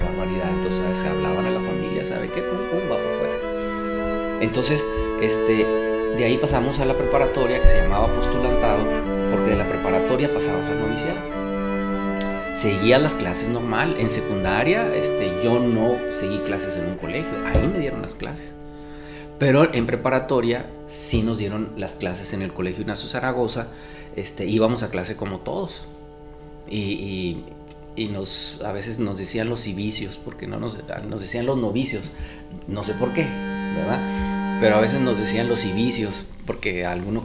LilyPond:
<<
  \new Staff \with { instrumentName = "violin" } { \time 4/4 \tempo 4 = 53 cis''2 d''4 e''4 | cis''2 b'8 cis''8 d''4 | e''4 fis''4 e''2 | d''2. e''4 |
fis''1~ | fis''1~ | fis''1~ | fis''4 g''2. | }
  \new Staff \with { instrumentName = "violin" } { \time 4/4 ais'2 b'2 | a'2 g'4 fis'4 | b'8 a'4. b'4 a'4~ | a'1~ |
a'1~ | a'1~ | a'1~ | a'4 ais'2. | }
  \new Staff \with { instrumentName = "viola" } { \time 4/4 fis'2. e'4~ | e'2. d'4~ | d'8 cis'8 d'2 cis'4 | fis'2. cis'4 |
d'1~ | d'1~ | d'1~ | d'1 | }
  \new Staff \with { instrumentName = "cello" } { \time 4/4 fis2 b8 a8 gis4 | a2 ais4 b8 a8 | g8 a8 d4 g4 a4 | d2 d'4 a4 |
d1~ | d1~ | d1~ | d4 g2. | }
>>